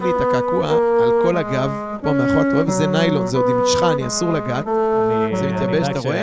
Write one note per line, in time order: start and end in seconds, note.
0.00 0.64 B3
0.68 1.32 A#3
1.32 1.98 G#3
2.02 2.65 C#4
2.65 3.32 F#3
3.32 3.99 B3
3.99 4.65 G#3
4.65 5.30 A3
5.30 5.97 F#3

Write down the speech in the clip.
לי את הקעקוע על כל הגב, פה מאחור, אתה רואה, וזה ניילון, זה עוד עם משחה, אסור לגעת. זה מתייבש, אתה רואה?